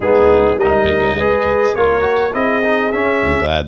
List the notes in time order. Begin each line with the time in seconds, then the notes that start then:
0.00 G#3 B3 D#4 G#4
0.56 G3 D#4 A#4 D#5
1.14 G#3 G#4 B4
1.73 A#3 F4 A#4 C#5
2.01 F#4
2.32 C4 E4 G#4 D#5
2.63 D#4
2.92 C#4 E5